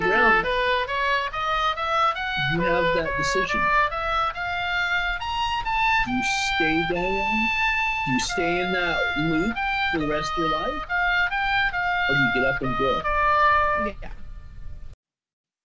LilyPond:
\new Staff \with { instrumentName = "oboe" } { \time 4/4 \tempo 4 = 138 a'4 b'4 cis''4 dis''4 | e''4 fis''4 b'4 cis''4 | d''4 e''4 f''2 | ais''4 a''4 g''2 |
a''2. f''4~ | f''2 g''4 dis''4~ | dis''4 f''4 g''4 f''4~ | f''4 dis''4 d''2 | }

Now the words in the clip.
ground, happen. you have that decision. Do you stay down? Do you stay in that loop for the rest of your life? Or do you get up and grow? Yeah.